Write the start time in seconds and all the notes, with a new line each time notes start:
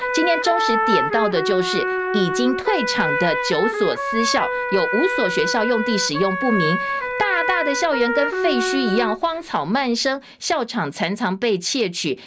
0.00 B4
0.45 A4
1.10 G#4
1.34 F#4
2.65 B4
3.51 A4
3.73 G#4
3.95 C#5
4.39 B4
6.13 C#5
7.00 B4
7.91 A#4
8.32 F#4